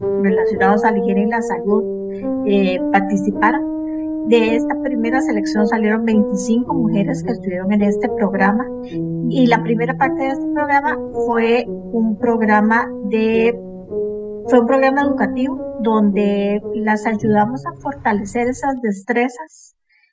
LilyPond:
\new Staff \with { instrumentName = "tuba" } { \time 4/4 \tempo 4 = 108 g8 a8 ais2 g4 | c'4 d'4 dis'2 | d'4 dis'4 ais4 b4 | e4 fis4 gis8 ais8 b4 |
e2 e'8 dis'8 cis'8 b8 | ais4 fis4 b2 | fis4 gis4 ais4 c'4 | cis'4 fis4 gis4 cis4 | }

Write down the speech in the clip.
relacionados a la higiene y la salud eh, participaran. De esta primera selección salieron 25 mujeres que estuvieron en este programa y la primera parte de este programa fue un programa de, fue un programa educativo donde las ayudamos a fortalecer esas destrezas